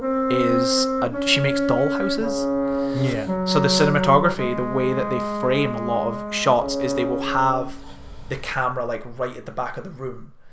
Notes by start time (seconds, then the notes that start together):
0.00 C4
1.12 C#4
2.19 C#3
3.26 F#3
4.37 G#3
6.57 C#3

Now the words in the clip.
is a, she makes doll houses. yeah. So the cinematography, the way that they frame a lot of shots is they will have the camera like right at the back of the room.